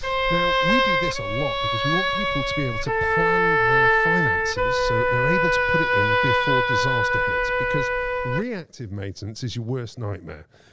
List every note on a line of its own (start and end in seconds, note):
0.02 1.14 C5
1.14 2.86 C#5
2.86 4.56 A4
4.56 8.42 B4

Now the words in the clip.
Now, we do this a lot because we want people to be able to plan their finances so that they're able to put it in before disaster hits because reactive maintenance is your worst nightmare.